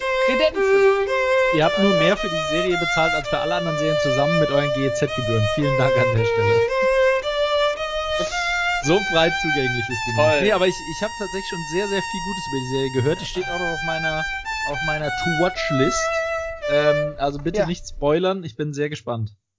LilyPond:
\new Staff \with { instrumentName = "violin" } { \time 4/4 \tempo 4 = 112 c''4 g'4 c''4 d''4 | dis''4 f''4 d''2~ | d''4. dis''4 c''4 ais'8~ | ais'8 c''4 d''4 dis''4 f''8~ |
f''8 g''2 a''4 ais''8~ | ais''1~ | ais''4 g''2 a''8 g''8 | fis''4 e''2 d''4 | }